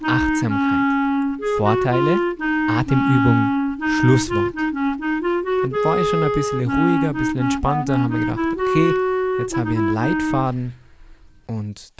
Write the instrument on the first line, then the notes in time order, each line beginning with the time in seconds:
clarinet
0.00 D#4
0.45 C#4
1.39 G#4
1.62 F#4
1.89 F4
2.37 D#4
2.85 C#4
3.77 D#4
4.27 F4
4.53 D#4
4.71 C#4
4.98 D#4
5.21 F4
5.43 F#4
5.70 G#4
6.64 C#4
7.11 D#4
7.35 C#4
7.61 B3
7.84 C#4
8.08 D#4
8.33 E4
8.55 F#4
9.50 E4
9.62 D#4
9.74 E4
9.96 D#4